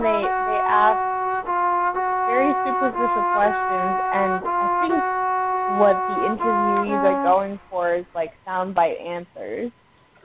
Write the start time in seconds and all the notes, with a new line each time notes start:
0.00 E4
0.22 F#4
1.46 F4
1.94 F#4
2.93 F4
3.43 F#4
4.44 F4
4.89 F#4
6.39 F4
6.87 C#4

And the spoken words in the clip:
They they ask very superficial questions, and I think what the interviewees are going for is like soundbite answers.